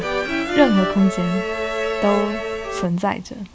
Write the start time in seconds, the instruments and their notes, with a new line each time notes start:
0.00 cello B3, viola G4, violin D5 G5
0.25 cello C#4, viola E4, violin E5
0.45 cello D4, viola F4, violin D5 F5
0.73 viola G4, violin E5
0.97 cello A3, viola A4, violin C#5
2.64 viola G4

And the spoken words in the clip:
任何空间都存在着，